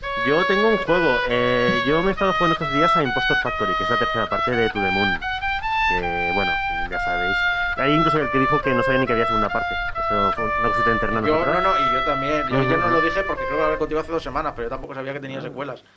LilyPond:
\new Staff \with { instrumentName = "oboe" } { \time 4/4 \tempo 4 = 139 cis''2 b'4 cis''4~ | cis''4 dis''4 e''4 fis''4 | dis''2 e''8 fis''8 g''4 | fis''8 g''8 a''4 g''2 |
f''2 e''4 d''4 | c''4 e''4 f''4 e''4 | d''2 e''2~ | e''4 d''2 c''4 | }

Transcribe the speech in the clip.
Yo tengo un juego. eh, yo me he estado jugando estos días a Impostor Factory, que es la tercera parte de To The Moon. Que, bueno, ya sabéis. Hay incluso el que dijo que no sabía ni que había segunda parte. Esto fue una cosita interna Yo, nosotros. no, no, y yo también. Yo Ujú, ya no lo dije porque creo que lo había contigo hace dos semanas, pero yo tampoco sabía que tenía secuelas.